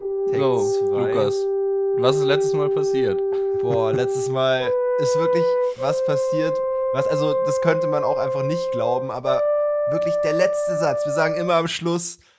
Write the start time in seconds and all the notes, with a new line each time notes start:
0.00 G4
4.59 B4
5.77 C5
9.23 D5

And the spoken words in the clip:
Take so, zwei. Lukas, was ist letztes Mal passiert? Boah, letztes Mal ist wirklich was passiert, was, also das könnte man auch einfach nicht glauben, aber wirklich der letzte Satz. Wir sagen immer am Schluss,